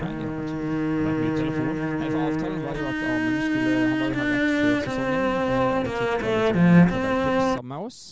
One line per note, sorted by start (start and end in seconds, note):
0.00 2.75 D#3
2.75 4.13 D#4
4.14 4.83 D4
4.86 5.85 C4
5.85 6.19 A#3
6.21 6.54 A3
6.54 6.88 F3
6.89 7.58 C4